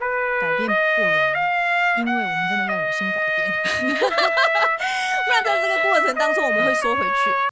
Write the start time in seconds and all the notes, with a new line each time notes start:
0.00 B4
0.68 D#5
1.34 F5
2.06 F#5
2.68 D#5
4.10 E5
4.79 F#5
5.44 E5
6.15 D#5
6.81 C#5